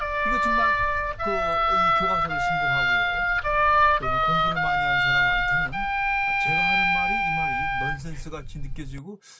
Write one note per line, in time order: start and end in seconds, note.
0.00 1.13 D5
1.18 2.28 E5
2.28 3.41 F5
3.43 4.00 D5
4.01 4.55 D#5
4.55 5.68 F5
5.72 7.98 G5